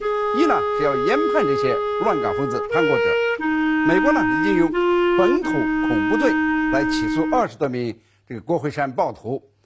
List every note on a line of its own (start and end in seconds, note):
0.00 2.69 G#4
2.69 3.37 A#4
3.39 4.71 D#4
4.71 5.39 F4
5.40 7.41 D#4